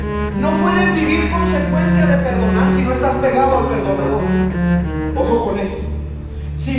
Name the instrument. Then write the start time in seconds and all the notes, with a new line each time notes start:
cello
0.00 G#3
0.32 G3
0.98 G#3
1.30 F#3
1.61 F3
2.28 F#3
2.86 B2
3.55 C#3
4.18 F#3
4.52 F3
4.84 D#3
5.14 D3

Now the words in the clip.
No puedes vivir consecuencia de perdonar si no estás pegado al perdonador. Ojo con eso. Si